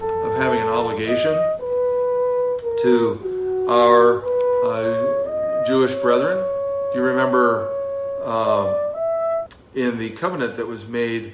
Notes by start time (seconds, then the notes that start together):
0.00 A4
1.06 D#5
1.59 B4
2.62 A#4
3.20 F#4
4.22 B4
4.73 C#5
5.25 D#5
5.80 C#5
8.42 D5
8.93 E5